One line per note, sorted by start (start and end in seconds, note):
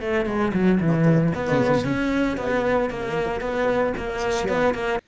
0.00 0.25 A3
0.25 0.51 G#3
0.53 0.79 F#3
0.80 1.33 E3
1.34 1.84 B3
1.84 2.37 C#4
2.37 2.89 B3
2.89 3.40 A#3
3.40 3.93 B3
3.97 4.48 A#3
4.48 4.74 B3
4.74 4.99 A#3